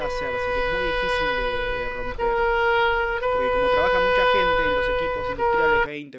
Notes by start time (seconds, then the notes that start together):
0.00 B4
2.18 A#4
3.21 B4
5.38 A#4